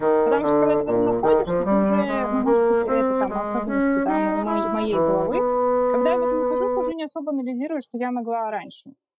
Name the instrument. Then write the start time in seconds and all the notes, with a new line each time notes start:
bassoon
0.00 D#3
0.41 D3
0.86 A#2
1.22 D#3
1.46 F3
1.64 G3
2.07 G#3
2.45 A#3
2.86 C4
3.29 G#3
3.66 C#4
4.07 D#4
4.46 E4
4.91 E3
5.29 B3